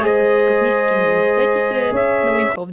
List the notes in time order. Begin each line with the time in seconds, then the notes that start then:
0.00 G#3 G#4 C5 D#5
1.91 C#4 C#5 E5